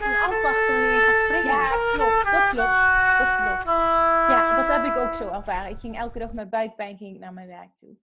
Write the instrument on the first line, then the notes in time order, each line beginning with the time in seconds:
oboe
0.00 G#4
0.30 A4
1.70 A#4
1.98 A4
2.24 G4
2.57 F#4
3.65 E4